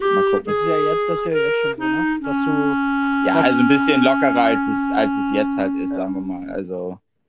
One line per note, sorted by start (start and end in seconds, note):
0.00 0.42 G4
0.45 1.31 G#4
1.31 1.75 A#4
1.77 2.19 D#4
2.19 6.57 C#4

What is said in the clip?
Mal gucken. Das ist ja jetzt, das ist ja jetzt schon so, ne? Dass du, ja, also ein bisschen lockerer, als es, als es jetzt halt ist, sagen wir mal. Also,